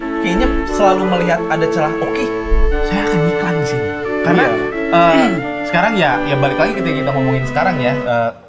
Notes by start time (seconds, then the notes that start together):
0.00 A3 C#4 E4 A4
0.66 D3 D4 F#4
1.01 G#4 B4
1.32 A3 E4 A4 C#5
2.01 A2
2.70 D3 D4 F#5
4.04 D4 F#4 D5
4.71 C#4 E4 E5
5.38 D4 F5
6.07 B3 G4 G5
6.72 C4 E5
7.09 A4
7.40 G#3 B3 B4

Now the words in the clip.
kayaknya selalu melihat ada celah oke saya akan iklan di sini karena Iya. eh, sekarang ya ya balik lagi ketika kita ngomongin sekarang ya eh,